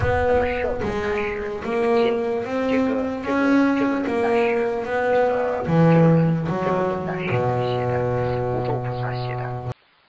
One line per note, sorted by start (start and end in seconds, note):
0.00 0.81 B3
0.82 1.63 G#3
1.64 2.44 A#3
2.44 3.24 C4
3.24 4.05 C#4
4.07 4.85 A#3
4.85 5.66 B3
5.66 6.47 E3
6.48 7.29 F#3
7.30 9.72 B2